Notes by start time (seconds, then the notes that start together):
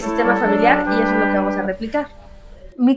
0.00 A3 E4 A4 C#5
0.23 G3
0.41 F#3 D4 D5
0.84 G3 G4 B4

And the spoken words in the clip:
sistema familiar y eso es lo que vamos a replicar. Mi